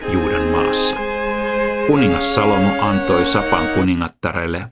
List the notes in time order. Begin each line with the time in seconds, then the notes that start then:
0.00 C4 D#4 G#4 G#5
0.94 G#3 G#4 C5
1.92 C#4 C#5 F5
2.88 A#3 C#4 F#5
3.38 D#4